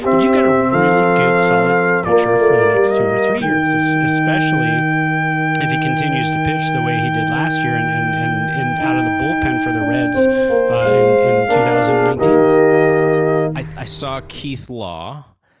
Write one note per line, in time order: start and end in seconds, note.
0.00 2.06 C4
0.00 0.72 C4
0.00 0.67 G4
0.00 0.71 E5
0.71 2.06 F3
0.71 2.06 A4
0.71 2.04 F5
2.04 2.39 A#3
2.04 3.39 A#3
2.04 2.71 F4
2.04 2.88 D5
2.39 2.72 A3
2.71 3.40 G3
2.71 10.12 A#4
2.88 3.39 D#5
3.39 8.79 D#3
3.39 11.48 D#4
3.39 10.80 G5
8.79 9.80 D#4
9.80 10.14 D4
10.14 10.48 C4
10.14 11.49 C5
10.48 10.82 A#3
10.80 11.48 G#3
10.80 12.15 F5
11.48 12.15 A#3
11.48 12.15 D4
11.48 11.83 A#4
11.84 12.17 G#4
12.17 13.55 D#3
12.17 13.53 A#3
12.17 13.52 G4
12.17 13.53 D#5